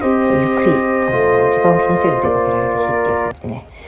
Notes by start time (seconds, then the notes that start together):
0.00 C4 G4 C5 D#5
1.11 A3 F4
2.21 A#3 D5
2.76 A#4